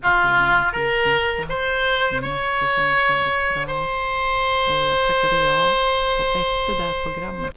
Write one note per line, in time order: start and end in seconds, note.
0.02 0.72 F4
0.72 1.45 A#4
1.49 2.22 C5
2.22 3.67 C#5
3.67 7.51 C5